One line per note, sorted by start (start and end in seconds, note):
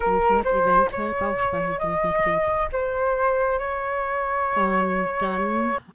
0.00 0.42 A#4
0.44 0.89 C5
0.91 1.78 C#5
1.78 2.68 D#5
2.72 3.58 C5
3.58 5.78 C#5